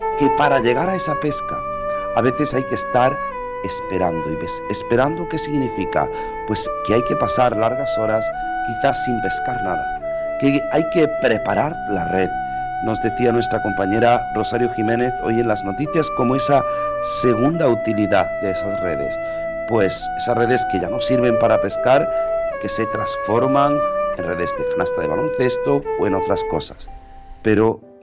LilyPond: \new Staff \with { instrumentName = "flute" } { \time 4/4 \tempo 4 = 72 a'8 b'16 a'16 cis''8 d''4. cis''4 | b'2 a'2 | d''4 e''4 fis''2 | e''2 fis''2~ |
fis''2. d''4~ | d''4 e''2. | fis''4 d''4 e''4 cis''4 | d''4 cis''8 b'4. a'4 | }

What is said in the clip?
que para llegar a esa pesca a veces hay que estar esperando. ¿Y ves, esperando qué significa? Pues que hay que pasar largas horas quizás sin pescar nada, que hay que preparar la red, nos decía nuestra compañera Rosario Jiménez hoy en las noticias como esa segunda utilidad de esas redes. Pues esas redes que ya no sirven para pescar, que se transforman en redes de canasta de baloncesto o en otras cosas. Pero